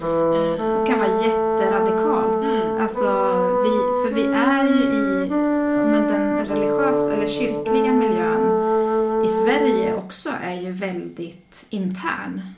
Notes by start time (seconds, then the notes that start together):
0.00 E3
0.57 A3
2.93 B3
4.10 C#4
5.28 D4
6.46 D3
7.63 A3